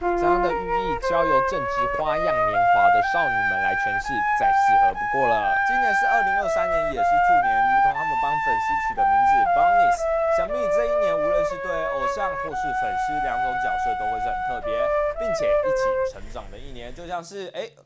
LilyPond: \new Staff \with { instrumentName = "flute" } { \time 4/4 \tempo 4 = 119 f'4 ais'4 c''4 cis''4 | dis''4 f''4 g''2 | gis''8. g''4 gis''4 g''4~ g''16~ | g''8. e''4 f''4 g''4 a''16~ |
a''4.~ a''16 g''4 f''4 e''16~ | e''8. d''2 cis''4~ cis''16~ | cis''8. fis''2.~ fis''16~ | fis''4 d''4 e''8 d''8 c''4 | }